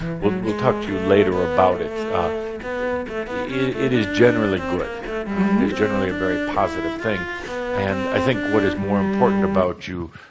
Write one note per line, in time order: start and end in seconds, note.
0.00 0.21 E3
0.22 0.43 F#3
0.43 0.87 G#3
0.89 1.33 A3
1.33 1.72 B3
1.72 2.60 A3
2.62 3.06 B3
3.09 3.26 A3
3.26 3.48 B3
3.50 3.71 C#4
3.72 3.92 A3
3.92 4.57 D4
4.57 4.79 C4
4.80 5.02 A#3
5.06 5.26 A3
5.26 5.69 G3
5.71 6.09 C4
6.09 6.53 D4
6.57 6.99 E4
6.99 7.43 F4
7.46 7.88 B3
7.88 8.32 C4
8.32 8.76 D4
8.76 9.63 G3